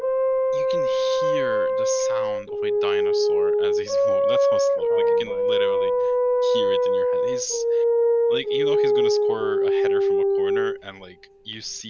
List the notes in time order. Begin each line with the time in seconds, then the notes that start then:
0.00 C5
2.47 G#4
3.86 C#5
4.78 A#4
5.26 B4
7.49 A#4
8.43 G#4
9.38 G4